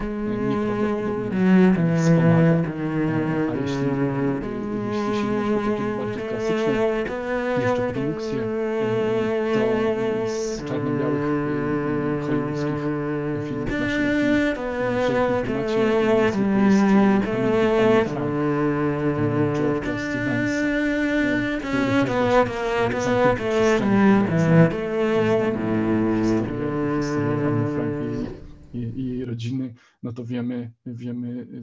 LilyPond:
\new Staff \with { instrumentName = "cello" } { \time 4/4 \tempo 4 = 68 gis4. fis8 e4 dis4 | cis4 gis2 a4 | b4 a2. | d2.~ d8 d'8~ |
d'8 b4 a4 g4 a8~ | a8 d2 d'4.~ | d'8 cis'8 b8 ais8 b8 a8 g8 e8 | a4 a,4 d2 | }